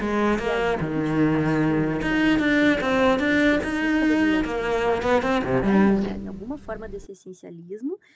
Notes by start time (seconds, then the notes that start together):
0.00 G#3
0.38 A#3
0.80 D#3
2.01 D#4
2.39 D4
2.80 C4
3.19 D4
3.63 D#4
4.44 A#3
5.02 B3
5.22 C4
5.44 C3
5.62 G3